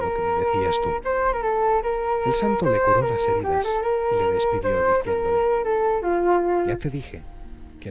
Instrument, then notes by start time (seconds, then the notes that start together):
flute
0.00 A#4
1.04 C5
1.32 A#4
1.42 A4
1.83 A#4
2.64 C5
3.01 A#4
3.43 G4
3.63 A4
3.82 A#4
4.63 C5
5.05 A#4
5.63 A4
6.02 F4